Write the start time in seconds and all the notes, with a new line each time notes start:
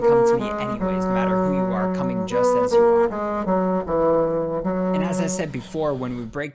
0.00 A#3
0.38 G#3
0.79 F#3
2.29 B3
2.70 A#3
3.09 G#3
3.45 F#3
3.86 E3
4.63 F#3